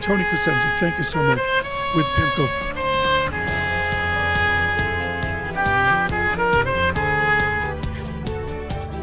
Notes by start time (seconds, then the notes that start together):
0.00 G#4
1.12 A#4
1.36 C5
1.63 C#5
2.75 C5
3.31 G#4
5.54 G4
6.10 G#4
6.37 A#4
6.65 C5
6.94 G#4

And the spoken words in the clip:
Tony Crescenzi, thank you so much with PIMCO.